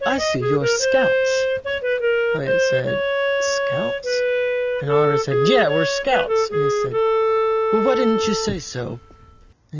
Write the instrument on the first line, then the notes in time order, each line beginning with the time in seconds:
clarinet
0.00 C#5
0.18 D#5
0.39 G#4
0.60 A#4
0.79 C5
1.64 C#5
1.82 B4
2.00 A#4
2.44 C5
2.84 C#5
4.03 B4
4.86 A4
5.27 G#4
5.65 C#5
6.10 B4
6.27 A4
6.49 G#4
6.90 A4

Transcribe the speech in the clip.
I see, you're scouts. Elliot said, Scouts? And Oliver said, Yeah, we're scouts. And he said, Well, why didn't you say so? And